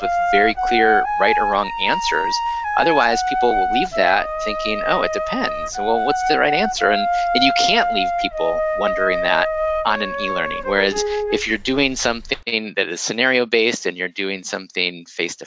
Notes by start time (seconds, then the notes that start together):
0.00 F5
0.55 F#5
1.03 G#5
1.61 A#5
2.64 G#5
3.09 F#5
3.91 E5
4.15 D#5
5.72 F#5
6.78 F5
8.30 D#5
9.85 C#5
10.63 C5
10.75 A#4
10.91 G#4